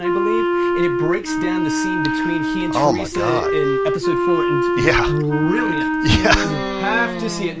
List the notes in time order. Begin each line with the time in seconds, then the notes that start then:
0.00 F4
1.21 D#4
3.12 F4
3.40 G4
4.00 F4
5.27 D#4